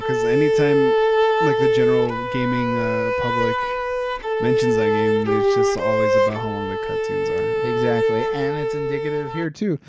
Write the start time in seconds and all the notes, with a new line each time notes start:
0.00 A4
2.09 B4
4.22 A4
5.26 G4
5.78 C5
6.34 A4